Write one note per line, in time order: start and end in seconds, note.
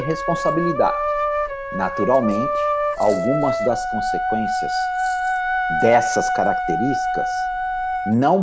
0.00 0.73 C#5
0.73 1.47 D5
1.48 2.21 C#5
2.21 2.95 D5
2.96 3.68 E5
3.68 8.13 F#5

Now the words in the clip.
responsabilidade. Naturalmente, algumas das consequências dessas características não